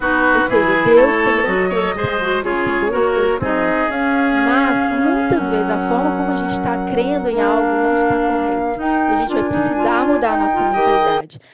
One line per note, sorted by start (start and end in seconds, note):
0.00 0.46 B3
0.00 0.49 D#4
0.00 0.49 F#4
0.00 0.96 B4
0.47 0.94 E3
0.47 1.45 E4
0.47 0.95 G#4
0.94 1.43 A3
0.94 1.68 A4
0.94 1.44 C#5
1.44 1.94 F#3
1.44 1.70 F#4
1.44 2.41 D#5
1.69 1.95 A4
1.69 1.94 C#5
1.94 2.43 G#3
1.94 2.19 G#4
1.94 2.44 C5
2.21 2.42 F#4
2.42 2.92 C#3
2.42 2.90 F4
2.42 2.91 G#4
2.42 3.40 C#5
2.90 3.38 A#3
2.90 3.39 F#4
2.90 3.40 A#4
3.38 3.87 C4
3.38 3.90 D#4
3.38 5.34 G#4
3.45 3.91 D#5
3.89 4.86 C#4
3.89 7.33 C#4
3.89 5.37 F5
4.89 5.38 C#3
5.34 7.30 F#3
5.34 10.71 A#4
5.34 7.32 F#5
7.30 8.76 A#3
7.30 8.74 D4
7.30 8.80 F5
8.74 9.23 D#4
8.74 9.26 D#4
8.74 9.28 G5
9.26 10.24 D4
9.26 9.50 F4
9.26 10.26 G#5
9.50 9.74 D#4
9.75 10.23 F4
10.23 10.48 D#4
10.23 10.73 D#4
10.23 11.21 G5
10.53 10.74 F4
10.72 11.21 D#3
10.72 10.98 G4
10.72 11.21 D#5
11.00 11.21 G#4